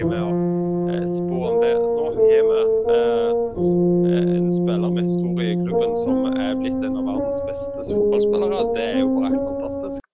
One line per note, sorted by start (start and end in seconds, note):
0.00 1.42 F3
1.43 2.14 A#3
2.15 2.84 A3
2.84 3.56 A#3
3.56 5.70 F3
5.71 6.05 A#3
6.05 7.12 C4
7.14 7.86 C#4
7.88 8.56 G#3
8.56 8.92 A#3
8.92 9.28 C4
9.29 10.00 C#4